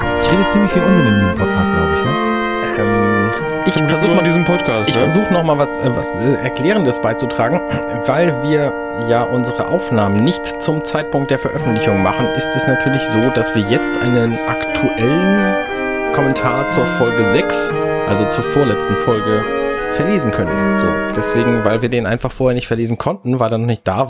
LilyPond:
<<
  \new Staff \with { instrumentName = "oboe" } { \time 4/4 \tempo 4 = 88 ais'4 c''4 dis''2 | d''4 g''2. | f''1~ | f''1~ |
f''4 g''2. | f''4 g''2. | f''2 dis''2~ | dis''2 cis''4 b'4 | }
  \new Staff \with { instrumentName = "trumpet" } { \time 4/4 f'2 ais'4 c''4 | ais'2. a'4 | ais'1~ | ais'1~ |
ais'1~ | ais'2 d''4 g'4 | c''4 ais'8 gis'4 f'8 g'4 | gis'2 ais'4 gis'4 | }
  \new Staff \with { instrumentName = "horn" } { \time 4/4 d'4 c'4 g'4 f'4~ | f'4 dis'4. d'8 dis'4 | d'1~ | d'1~ |
d'4 dis'2. | f'4 dis'4 d'4 dis'4~ | dis'4 d'4 dis'4 ais4 | b8 cis'8 dis'2. | }
  \new Staff \with { instrumentName = "double bass" } { \time 4/4 ais4 a4 g4 a4 | ais4 dis4 dis'4 c'4 | ais1~ | ais1~ |
ais4 dis2 dis'4 | d'4 dis'8 d'8 c'8 b8 c'8 ais8 | gis8 f8 ais4 dis2 | gis8 ais8 b4 g4 gis4 | }
>>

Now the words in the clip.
Ich rede ziemlich viel Unsinn in diesem Podcast, glaube ich, ne? Ähm, ich versuche mal in diesem Podcast. Ich ne? versuche noch mal was, äh, was äh, Erklärendes beizutragen, weil wir ja unsere Aufnahmen nicht zum Zeitpunkt der Veröffentlichung machen, ist es natürlich so, dass wir jetzt einen aktuellen Kommentar zur Folge 6, also zur vorletzten Folge, verlesen können. So, deswegen, weil wir den einfach vorher nicht verlesen konnten, weil er noch nicht da